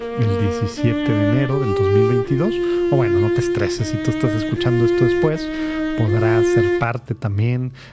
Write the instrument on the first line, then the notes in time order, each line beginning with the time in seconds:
viola
0.00 A#3
0.77 D4
1.49 G4
2.27 F4
3.78 D#4
4.55 F4
5.33 D#4
6.07 F4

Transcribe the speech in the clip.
el 17 de enero del 2022. O bueno, no te estreses si tú estás escuchando esto después. Podrá ser parte también